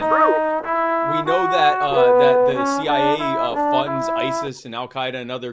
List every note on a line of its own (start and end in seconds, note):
0.00 0.63 D#4
0.64 1.26 E4
1.26 1.89 F#4
1.94 2.54 B3
2.54 2.86 C#4
2.88 3.18 D4
3.18 3.50 E4
3.53 3.85 D4
3.85 4.47 E4